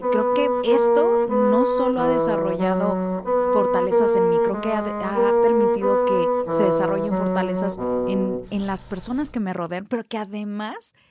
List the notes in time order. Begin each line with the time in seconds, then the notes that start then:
0.00 B3
0.65 A#3
1.28 B3
1.96 E3
2.57 F#3
3.24 B3
3.89 A#3
4.51 G#3
5.14 A#3
5.80 B3
6.46 E3
7.09 F#3
7.76 B2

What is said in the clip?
Creo que esto no solo ha desarrollado fortalezas en mí, creo que ha, permitido que se desarrollen fortalezas en, en las personas que me rodean, pero que además